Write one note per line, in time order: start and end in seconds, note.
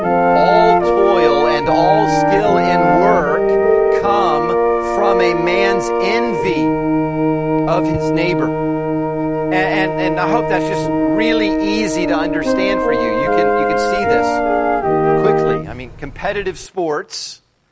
0.00 0.80 F3
0.00 0.42 C4
0.00 0.80 A4
0.00 0.79 F5
0.43 1.63 F4
0.79 1.63 A#3
0.79 2.42 A#4
0.79 1.59 D5
1.63 2.44 D#3
1.63 2.02 D#4
1.63 2.41 G5
2.02 2.42 D4
2.41 3.26 F3
2.41 3.22 C4
2.41 3.22 A4
2.41 3.21 F5
3.23 3.62 G3
3.23 4.02 G4
3.23 12.44 A#4
3.23 4.03 D#5
3.62 4.02 A3
4.02 6.42 A#3
4.02 6.42 F4
4.02 6.44 D5
6.43 10.83 D#3
6.43 14.03 D#4
6.43 13.24 G5
10.84 12.01 D#4
12.01 12.41 D4
12.43 12.82 C4
12.43 14.01 C5
12.82 13.22 A#3
13.23 14.03 G#3
13.23 14.82 F5
14.01 14.83 A#3
14.01 14.83 D4
14.01 14.41 A#4
14.44 14.81 G#4
14.81 15.63 D#3
14.81 15.66 A#3
14.81 15.61 G4
14.81 15.62 D#5